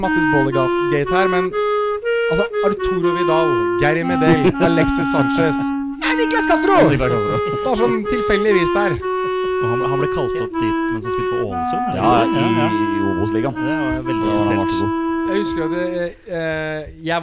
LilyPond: \new Staff \with { instrumentName = "clarinet" } { \time 4/4 \tempo 4 = 120 dis'4 f'4 fis'4 gis'4 | ais'4 gis'8 fis'8 f'2 | c'4 cis'2. | dis'2 gis'4. fis'8 |
gis'4 f'4 fis'2~ | fis'4 e'4 fis'4 b4 | e'2. dis'4 | e'1 | }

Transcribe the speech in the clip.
Mattis Bollegate her, men altså Arturo Vidal, Gary Medel, Alexis Sanchez ja, Niklas Castro! Niklas Castro. Bare sånn tilfeldigvis der. Og han, han ble kalt opp dit mens han spilte for Ålesund? eller? Ja, ja, ja. i, i Obos-ligaen. Det var veldig spesielt. Jeg husker at jeg, eh, Jeg